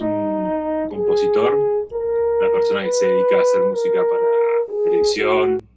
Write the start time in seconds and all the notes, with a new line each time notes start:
0.00 D#4
0.93 G#4
1.90 A#4
2.81 B4
3.73 A#4
4.68 G#4
5.18 F#4